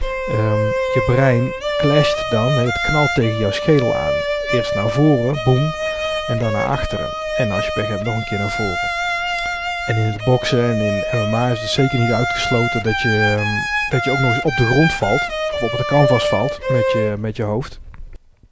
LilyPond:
\new Staff \with { instrumentName = "violin" } { \time 4/4 \tempo 4 = 112 c''2. d''4 | dis''4 f''4 d''2~ | d''2 dis''2 | cis''8 dis''2~ dis''8 f''4~ |
f''2. dis''4~ | dis''2 f''2 | g''4 gis''4 f''4 g''4 | f''8 dis''8 d''2 c''4 | }